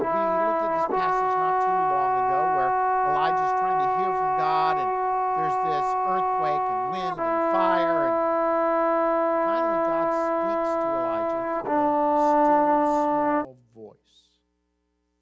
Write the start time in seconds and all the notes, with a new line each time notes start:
0.00 E4
0.91 F#4
7.17 E4
11.66 D4